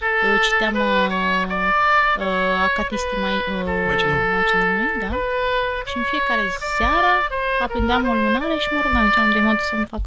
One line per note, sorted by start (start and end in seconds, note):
0.01 0.74 A4
0.74 1.09 B4
1.09 1.46 C#5
1.49 2.19 D5
2.19 2.91 C#5
2.91 3.64 B4
3.66 5.11 A4
5.11 5.84 B4
5.85 6.59 C#5
6.61 7.30 D5
7.30 7.67 C5
7.69 8.03 A#4
8.03 8.40 C5
8.40 9.86 D5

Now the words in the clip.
uh, citeam uh, uh, acatistii mai, uh, Maicii Domnului. Maicii Domnului, da? Și în fiecare seară aprindeam o lumânare și mă rugam. Eu am de mod să-mi fac